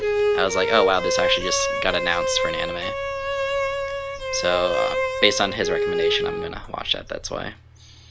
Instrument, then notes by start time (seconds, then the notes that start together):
violin
0.00 G#4
0.47 A#4
0.97 C5
1.40 C#5
1.87 C5
2.80 C#5
4.19 C5
5.59 G#4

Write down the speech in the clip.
I was like, "Oh wow, this actually just got announced for an anime." So uh, based on his recommendation, I'm gonna watch that. That's why.